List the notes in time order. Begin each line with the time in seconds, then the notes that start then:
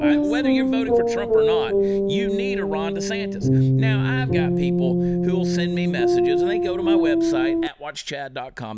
0.00 D4
0.42 C4
0.87 A#3
1.28 A3
1.69 G3
3.42 C3
4.29 F3
5.97 F4
6.83 E4